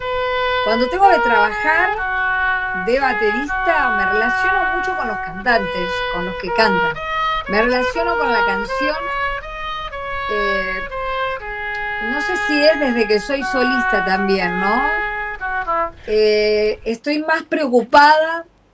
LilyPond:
\new Staff \with { instrumentName = "oboe" } { \time 4/4 \tempo 4 = 121 b'2 ais'4 gis'4 | fis'2 gis'4 fis'4~ | fis'2. b'4~ | b'4 ais'4 dis''4 cis''8 b'8 |
ais'4. c''8 cis''4 dis''4 | cis''2 c''4 gis'4~ | gis'2. fis'4~ | fis'4 gis'2 fis'8 e'8 | }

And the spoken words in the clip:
cuando tengo que trabajar de baterista, me relaciono mucho con los cantantes, con los que cantan. Me relaciono con la canción. eh, no sé si es desde que soy solista también, ¿no? Eh, estoy más preocupada